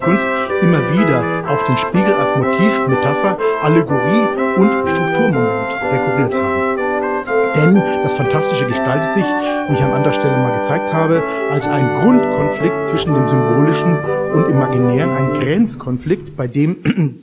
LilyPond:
<<
  \new Staff \with { instrumentName = "trumpet" } { \time 4/4 \tempo 4 = 124 e''4 d''4 e''8 d''8 c''4 | d''4 e''4 d''4 c''4 | d''4 e''8 f''8 g''4 f''4~ | f''4 e''4 d''8 c''8 f''4 |
g''2 a''4. g''8~ | g''2. e''4 | fis''4 e''2 d''4~ | d''2. e''4 | }
  \new Staff \with { instrumentName = "horn" } { \time 4/4 c''4 b'2 a'4 | g'2. a'4 | g'2. a'4 | g'2. a'4 |
g'4 b'4 e''4 d''4 | b'2. a'8 g'8 | fis'4 b'4 a'8 g'8 fis'4~ | fis'4 g'2. | }
  \new Staff \with { instrumentName = "trombone" } { \time 4/4 g'2 gis'4 e'4 | d'4 c'4 d'4 e'4 | d'4 c'4. b8 c'4 | d'4 c'4 d'4 c'4 |
d'4 g'2 fis'4 | d'2. cis'4 | d'2 cis'4 a4~ | a4 b8 c'8 d'8 b8 c'4 | }
  \new Staff \with { instrumentName = "tuba" } { \time 4/4 c'4 g8 f8 e4 a4 | b4 c'4 b4 a4 | b4 c'4 e4 a4 | b4 c'4 b4 a4 |
b4 g4 c'4 d'4 | g2. a4 | d4 g4 a4 d4~ | d4 g8 a8 b8 g8 c8 d8 | }
>>